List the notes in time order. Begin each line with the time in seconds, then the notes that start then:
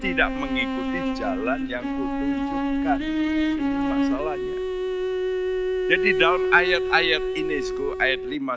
0.00 C4
1.81 C#4
2.99 D#4
3.58 C#4
4.19 F#4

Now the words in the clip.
tidak mengikuti jalan yang kutunjukkan. Ini masalahnya. Jadi dalam ayat-ayat ini, ayat 5